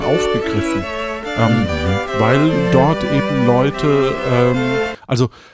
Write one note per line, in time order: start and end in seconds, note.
0.00 0.38 D4
0.00 0.43 F#4
0.00 0.61 A4
0.00 0.41 D5
0.41 0.81 C#4
0.41 0.83 E4
0.41 1.24 E5
0.62 0.81 B4
0.81 1.23 A3
0.81 1.65 A4
0.81 1.22 C#5
1.24 1.65 D4
1.24 2.06 D5
1.24 1.65 F5
1.66 2.07 B3
1.66 2.48 G4
1.66 1.86 G5
1.86 2.06 F5
2.06 2.49 C4
2.06 2.87 C5
2.06 2.47 E5
2.47 2.88 F3
2.47 2.89 A4
2.47 3.71 D5
2.87 3.71 G3
2.87 4.55 G4
2.87 3.70 B4
3.72 4.13 C4
3.72 4.95 C5
3.72 4.53 E5
4.18 4.54 B3
4.53 4.95 A3
4.53 4.95 A4
4.53 4.94 F5